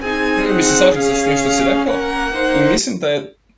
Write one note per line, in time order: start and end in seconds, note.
0.00 0.92 C4
0.00 0.94 D#4
0.00 1.85 G#4
0.00 0.47 G#5
0.47 0.93 F#5
0.94 2.33 C#4
0.94 1.87 C#4
0.94 1.86 F5
1.86 2.79 A#3
1.86 2.32 A#4
1.86 2.78 F#5
2.32 2.79 D#4
2.32 2.79 C5